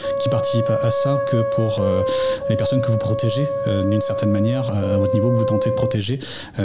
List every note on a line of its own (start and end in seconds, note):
0.00 1.78 C#5
1.78 2.38 C5
2.38 4.78 C#5
4.79 5.99 C5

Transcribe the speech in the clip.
qui participent à, ça que pour les personnes que vous protégez d'une certaine manière à votre niveau que vous tentez de protéger